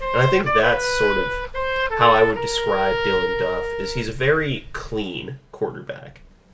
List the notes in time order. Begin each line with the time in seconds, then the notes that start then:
0.00 C5
0.45 D5
0.62 B4
1.54 C5
1.90 A4
2.35 A#4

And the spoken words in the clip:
And I think that's sort of how I would describe Dylan Duff is he's a very clean quarterback.